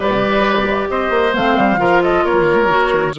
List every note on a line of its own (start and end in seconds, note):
0.00 0.87 G3
0.00 1.32 G4
0.00 0.88 B4
0.00 0.89 D5
0.89 1.10 C4
0.89 1.80 C5
0.89 1.34 D#5
1.10 1.32 A#3
1.35 1.57 A3
1.35 1.77 C4
1.35 2.03 F5
1.57 1.78 G3
1.77 2.23 F3
1.77 2.67 F4
1.77 2.02 A#4
2.02 2.24 A4
2.02 2.25 D#5
2.23 3.13 A#3
2.23 3.13 A#4
2.23 3.13 C#5
2.68 3.13 F#4